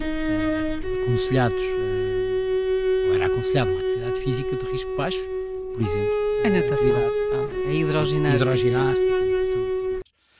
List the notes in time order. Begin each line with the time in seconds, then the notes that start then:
0.00 D#4
0.82 F#4
5.82 G#4
7.51 F#4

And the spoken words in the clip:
uh, eram aconselhados, uh, ou era aconselhada uma atividade física de risco baixo, por exemplo, a, natação, a, a hidroginástica. hidroginástica, a natação e tudo mais.